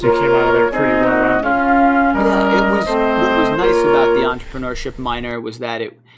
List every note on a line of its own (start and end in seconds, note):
0.00 0.71 A#3
0.00 0.71 F4
0.00 0.71 A#4
0.00 0.72 C#5
0.71 1.40 C4
0.71 1.40 D#4
0.71 1.06 G#4
0.71 1.42 D#5
1.06 1.42 F#4
1.40 2.83 C#4
1.40 2.12 C#4
1.40 2.13 F4
1.40 2.14 F5
2.13 2.84 G3
2.13 2.85 A#4
2.13 3.57 D#5
2.85 3.57 A3
2.85 3.58 C4
2.85 3.74 C5
3.57 4.31 A#3
3.57 4.30 F4
3.57 4.28 C#5
3.75 4.28 A#4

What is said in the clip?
So you came out of there pretty well rounded. Yeah, it was what was nice about the entrepreneurship minor was that it